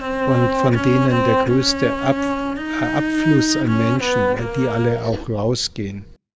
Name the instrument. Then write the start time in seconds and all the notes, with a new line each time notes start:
cello
0.00 C4
0.74 C#4
1.10 C4
1.47 C#4
2.56 D#4
3.67 C#4
4.00 B3
4.39 A#3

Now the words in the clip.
und von denen der größte Ab äh, Abfluss an Menschen, weil die alle auch rausgehen,